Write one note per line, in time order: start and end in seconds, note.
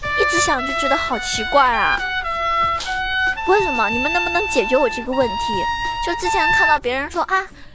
0.02 0.57 D5
0.57 1.12 E5
1.12 1.69 F#5
1.72 1.99 G5
1.99 2.23 F#5
2.23 2.80 E5
2.85 3.36 F#5
3.36 5.05 A5
5.11 6.23 A#5
6.23 6.78 A5